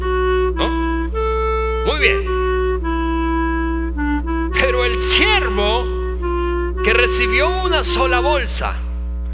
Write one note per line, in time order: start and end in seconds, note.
0.00 0.53 F#4
0.53 1.09 E4
1.12 1.96 A4
1.98 2.23 G4
2.23 2.79 F#4
2.80 3.93 E4
3.93 4.21 D4
4.23 4.49 E4
4.49 6.17 F#4
6.19 6.73 F4
6.73 7.84 F#4
7.84 8.40 F4